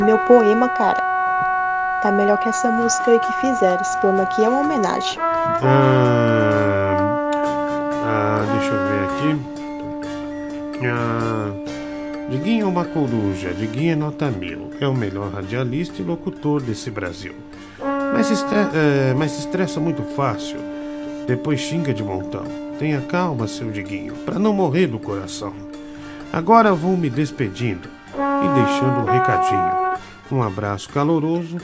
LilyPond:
\new Staff \with { instrumentName = "trombone" } { \time 4/4 \tempo 4 = 64 fis'1~ | fis'4. e'8 d'2~ | d'4 cis'4 d'2~ | d'1~ |
d'2. cis'4 | d'1~ | d'1~ | d'2 cis'4 fis'4 | }